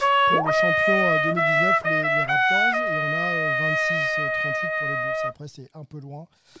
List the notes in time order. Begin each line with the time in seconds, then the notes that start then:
0.00 C#5
0.45 D#5
1.35 E5
1.84 D#5
2.03 E5
2.27 F#5
2.73 D#5